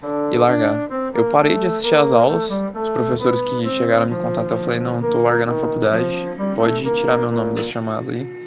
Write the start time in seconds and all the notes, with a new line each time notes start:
0.02 D3
0.46 D4
0.89 C4
1.13 A#3
1.38 A3
1.82 A#3
2.27 A3
2.48 G3
2.74 A3
3.18 B3
3.63 C4
4.09 F3
5.01 A#3
5.45 D#3
5.90 F3
6.37 G3
6.58 A3
6.83 A#3
7.27 A#2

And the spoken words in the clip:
e largar. Eu parei de assistir às aulas. Os professores que chegaram a me contatar, eu falei: não, tô largando a faculdade, pode tirar meu nome da chamada aí.